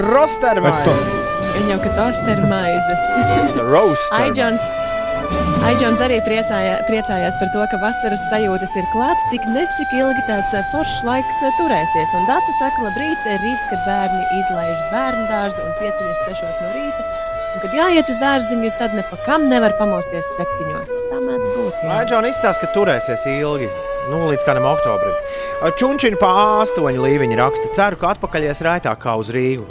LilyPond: \new Staff \with { instrumentName = "flute" } { \time 4/4 \tempo 4 = 69 a'4 d''4 e''4 f''4 | d''4 e''4 d''4 e''4 | fis''2 a''8. g''4~ g''16~ | g''8. a''2 gis''4 fis''16~ |
fis''8. e''4 dis''4 e''4~ e''16~ | e''2 dis''4 cis''4 | b'4 e''2 cis''4 | d''4 cis''4 b'4 a'4 | }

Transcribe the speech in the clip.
Rostermaizes! Jau, ka tos ir Aidžons arī priecāja, priecājās par to, ka vasaras sajūtas ir klāta, tik nesik ilgi tāds eh, foršs laiks eh, turēsies. Un Dārsa saka, labrīt, ir rīts, kad bērni izlaiž bērnu dārzu un pieceļas sešos no rīta. Un, kad jāiet uz dārziņu, tad nepakam nevar pamosties septiņos. Tā mēdz būt. Aģents izstāsta, ka turēsies ilgi, nu, līdz kādam oktobrim. Čunčina pa astoņu līviņu raksta, ceru, ka atpakaļies raitāk kā uz Rīgu.